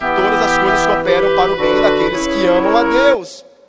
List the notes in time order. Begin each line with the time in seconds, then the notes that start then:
0.00 E3 B3 G4 E5
1.04 G4 B4
1.56 D3 F#4
2.11 C#3 E4 C#5
2.62 A#4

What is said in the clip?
todas as coisas cooperam para o bem daqueles que amam a Deus,